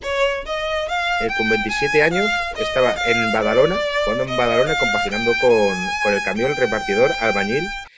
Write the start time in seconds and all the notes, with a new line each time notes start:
0.02 C#5
0.45 D#5
0.88 F5
1.28 G5
1.68 G#5
2.10 F5
2.55 D#5
2.96 F5
3.41 D5
4.27 D#5
4.66 F5
5.11 G5
5.49 G#5
6.36 G5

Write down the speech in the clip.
Eh, con 27 años estaba en Badalona, jugando en Badalona, compaginando con, el camión, repartidor, albañil,